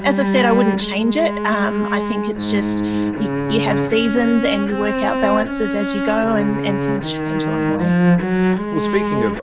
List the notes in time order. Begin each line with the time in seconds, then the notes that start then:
0.00 G3
0.79 G#3
2.35 G#2
3.16 C#3
3.90 C#4
4.70 C4
5.46 C#4
6.23 C#3
7.02 D#3
7.79 F3
8.21 F#3
8.56 G#3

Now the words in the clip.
as I said, I wouldn't change it. Um, I think it's just you, you have seasons and you work out balances as you go, and and things change along the mm. way. Well, speaking of